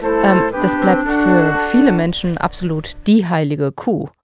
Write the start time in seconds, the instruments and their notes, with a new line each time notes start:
0.00 bassoon A3, clarinet E4, oboe A4, flute C5
0.51 bassoon B3, clarinet D4, oboe G4, flute B4
0.79 bassoon C4
1.04 bassoon D4, oboe F#4, flute A4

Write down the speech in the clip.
ähm, das bleibt für viele Menschen absolut die heilige Kuh.